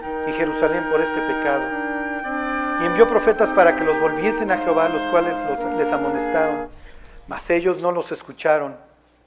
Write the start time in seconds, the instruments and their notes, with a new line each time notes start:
0.00 bassoon D#3, clarinet D#4, oboe A#4, flute G5
1.13 bassoon D#4
1.69 bassoon D4
2.23 bassoon C4, clarinet D4, oboe D5
2.78 bassoon B3
3.34 bassoon C4, clarinet D#4, oboe G4
3.90 bassoon A#3
4.46 bassoon G#3, oboe C5, flute F5
5.55 bassoon A#3, clarinet D4, oboe A#4
6.13 oboe G#4